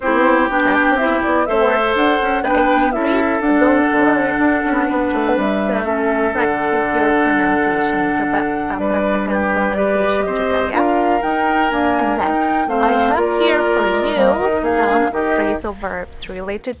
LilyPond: <<
  \new Staff \with { instrumentName = "flute" } { \time 4/4 \tempo 4 = 123 c''4 g''4 e''8 d''8 e''4 | fis''4 g''4 e''4 fis''4~ | fis''2. e''4~ | e''4 fis''2.~ |
fis''2 d''4 b'4 | d''4 dis''4 f''4 g''4 | gis''4 g''4 f''4 d''4~ | d''4 dis''4 f''4 dis''4 | }
  \new Staff \with { instrumentName = "oboe" } { \time 4/4 g'2. c''4~ | c''4 b'4 a'2~ | a'2 b'2 | a'1~ |
a'2 b'4 g'4 | b'4 c''4 ais'2~ | ais'2 c''4 ais'4~ | ais'2 gis'4 g'4 | }
  \new Staff \with { instrumentName = "clarinet" } { \time 4/4 e'4 d'4 e'4 a'4~ | a'4 d'4 e'4 d'4~ | d'1 | cis'4 d'2.~ |
d'1 | g'2 f'4 dis'4 | ais4 dis'4 c'4 f'4~ | f'4 ais8 dis'4 d'8 dis'4 | }
  \new Staff \with { instrumentName = "bassoon" } { \time 4/4 c'4 b4 c'8 b8 a4 | d'8 cis'8 b4 cis'4 d'4 | d4 d'8 cis'8 b8 a8 g4 | a4 d2.~ |
d2 g2~ | g4 c'4 d'4 dis'4 | d'4 dis'4 a4 ais4~ | ais8 gis8 g8 dis8 ais4 dis4 | }
>>